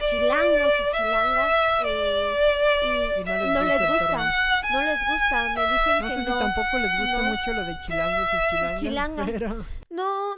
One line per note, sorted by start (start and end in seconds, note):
0.00 0.93 D5
0.93 1.83 E5
1.83 3.23 D5
3.26 4.17 E5
4.17 4.63 F#5
4.63 5.56 G#5
5.56 6.02 E5
6.02 7.88 F#5
7.90 8.83 E5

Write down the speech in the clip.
chilangos y chilangas, eh, y, no les gusta no les gusta, me dicen que no. sé si tampoco les gusta mucho lo de chilangos y chilangas. Chilangas. No,